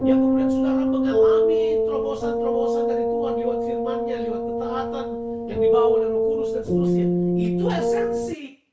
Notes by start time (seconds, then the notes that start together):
0.00 C4
1.10 A3
2.20 A#3
5.54 A3
6.68 F3
7.77 A#3